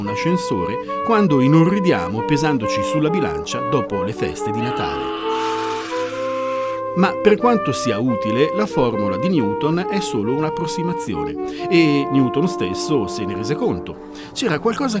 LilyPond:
\new Staff \with { instrumentName = "saxophone" } { \time 4/4 \tempo 4 = 138 b'2 cis''4 b'4~ | b'4 ais'4 c''4 gis'4 | cis''4 b'8 fis'8 gis'2 | a'4. b'8 c''2~ |
c''4 d''4. c''4. | ais'8 c''4 ais'4 gis'4 ais'8~ | ais'4. gis'8 fis'8 f'4.~ | f'1 | }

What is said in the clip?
un ascensore, quando inorridiamo pesandoci sulla bilancia dopo le feste di Natale. Ma per quanto sia utile, la formula di Newton è solo un'approssimazione e Newton stesso se ne rese conto. C'era qualcosa